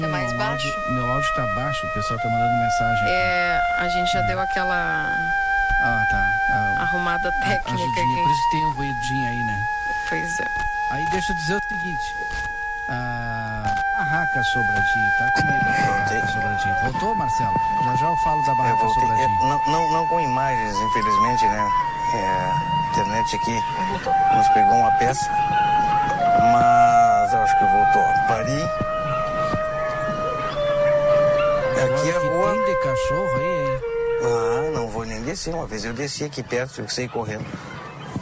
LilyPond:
\new Staff \with { instrumentName = "flute" } { \time 4/4 \tempo 4 = 55 dis''2 f''2 | g''2. ais''4 | gis''1~ | gis''8 g''2. a''8~ |
a''2. b''16 c'''16 a''16 b''16 | ais''2 g''4 gis''4 | f''4 g''4 dis''2 | d''4 c''2 ais'4 | }